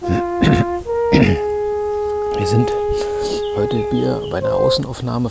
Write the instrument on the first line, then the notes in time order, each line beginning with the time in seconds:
horn
0.01 F4
0.85 A#4
1.25 G#4
4.40 C5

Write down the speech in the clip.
Wir sind heute hier bei einer Außenaufnahme.